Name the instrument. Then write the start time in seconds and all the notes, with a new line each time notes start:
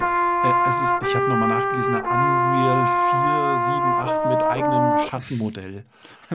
trombone
0.00 F4
1.02 G4
2.04 F4
4.05 D#4
4.56 D4